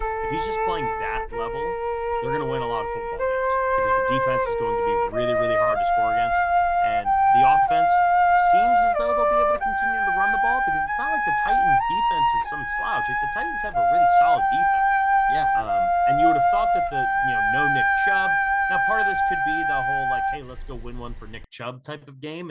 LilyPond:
\new Staff \with { instrumentName = "flute" } { \time 4/4 \tempo 4 = 94 a'2 ais'2~ | ais'4 c''2 ais'4 | dis''4 f''2 g''4 | f''2 d''4 g''4~ |
g''4 gis''4 g''8 ais''4 gis''8~ | gis''4. f''4 g''4.~ | g''8 f''2 g''4.~ | g''1 | }